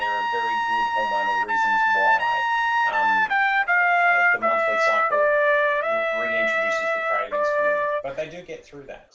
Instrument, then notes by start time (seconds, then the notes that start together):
trumpet
0.00 A#5
1.47 A5
2.19 A#5
2.92 A5
3.29 G5
3.67 F5
4.41 E5
5.10 D5
5.82 E5
7.31 D5